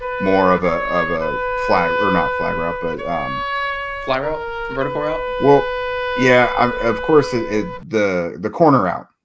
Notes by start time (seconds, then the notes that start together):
0.00 B4
0.63 C#5
1.20 B4
2.97 C#5
4.22 A#4
4.79 B4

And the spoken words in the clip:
more of a of a flag or not flag route, but um, fly route, vertical route. Well, yeah, I, of course it, it, the the corner route.